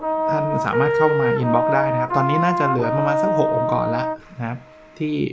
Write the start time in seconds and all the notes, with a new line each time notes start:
0.00 D#4
0.71 A#4
1.41 D#4
2.09 F4
2.81 D#4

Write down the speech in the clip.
ท่านสามารถเข้ามา inbox ได้นะครับ ตอนนี้น่าจะเหลือประมาณสัก 6 องค์กรละ นะครับที่